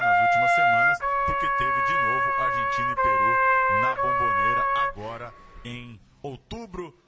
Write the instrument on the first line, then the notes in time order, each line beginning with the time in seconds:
trumpet
0.00 F5
1.00 C#5
2.96 C5
3.96 C#5